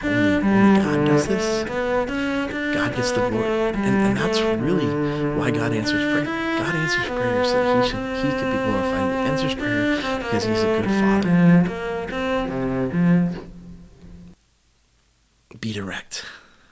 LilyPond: \new Staff \with { instrumentName = "cello" } { \time 4/4 \tempo 4 = 144 d'4 g4 d4 a4 | b4 cis'4 d'4 b4 | a4 g4 a4 d4~ | d2 d'4 e'4 |
f'4 b2 c'4~ | c'2. d'4 | c'8 ais8 a4 g4 f4 | ais4 c'4 c4 f4 | }